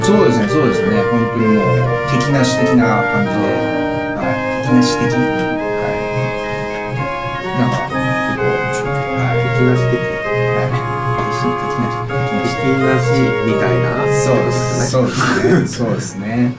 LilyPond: <<
  \new Staff \with { instrumentName = "trumpet" } { \time 4/4 \tempo 4 = 129 d''2. c''4 | d''4 dis''4 f''4 g''4~ | g''4 gis''2 g''4 | gis''1 |
ais''4 gis''4 fis''4 f''4~ | f''4 dis''2 cis''4~ | cis''2 f''2~ | f''4 dis''2. | }
  \new Staff \with { instrumentName = "viola" } { \time 4/4 a'4 ais'2 c''4 | ais'4. a'8 ais'2~ | ais'4 c''4 ais'2 | c''2. cis''4~ |
cis''4 dis''4 c''4 cis''4~ | cis''2 c''4 gis'4~ | gis'2 cis''4. dis''8 | cis''2 c''2 | }
  \new Staff \with { instrumentName = "trombone" } { \time 4/4 d'4 g'4 f'2~ | f'4 dis'4 d'4 dis'4~ | dis'2 f'4 dis'4~ | dis'2. f'4 |
fis'4 dis'4 gis'2 | ais'2 gis'4 f'4~ | f'2 gis'4 ais'8 c''8 | ais'2 gis'2 | }
  \new Staff \with { instrumentName = "tuba" } { \time 4/4 fis4 g8 a8 ais4 a4 | ais4 c'4 ais4 dis'4 | d'4 c'4 d'4 dis'4 | gis2. cis'4 |
fis4 c'4 gis4 cis'8 c'8 | ais8 gis8 fis4 gis4 cis4~ | cis2 cis'8 c'8 ais8 a8 | ais8 gis8 g4 gis2 | }
>>